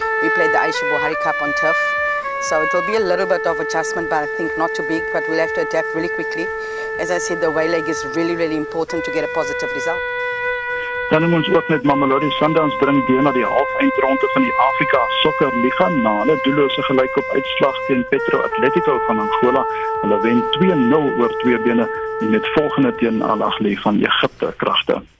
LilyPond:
\new Staff \with { instrumentName = "trumpet" } { \time 4/4 \tempo 4 = 81 a'4 b'8 d''4. cis''4 | a'1~ | a'1 | b'1 |
c''1~ | c''1~ | c''8 ais'8 a'2.~ | a'1 | }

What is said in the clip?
we played the Aisha Buhari Cup on turf. So it will be a little bit of adjustment, but I think not too big, but we'll have to adapt really quickly. As I said, the way leg is really, really important to get a positive result. Dan het ons ook met Mamelodi Sundowns dring deur na die halfeindronde van die Afrika Sokker Liga na hulle doellose gelykop uitslag teen Petro Atletico van Angola. Hulle wen 2-0 oor twee bene en met volgende teen Al Ahly van Egipte kragte.